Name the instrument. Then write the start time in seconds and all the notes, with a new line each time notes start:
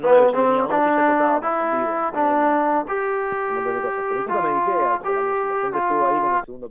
trombone
0.03 B3
0.33 C4
0.70 D4
1.42 E4
2.14 D4
2.88 G4
4.29 F4
5.04 G4
5.72 F4